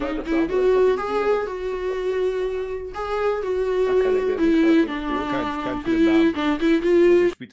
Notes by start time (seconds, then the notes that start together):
0.00 D#4
0.25 E4
0.49 F#4
0.97 G#4
1.46 F#4
2.94 G#4
3.42 F#4
4.38 E4
4.86 D4
5.85 E4
6.35 D4
6.59 E4
6.82 F4